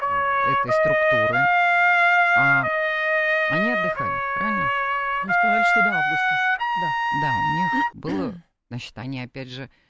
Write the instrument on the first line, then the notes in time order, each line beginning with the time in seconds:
trumpet
0.00 C#5
0.67 D#5
1.32 F5
2.63 D#5
3.95 C#5
5.28 F5
5.91 F#5
6.59 A#5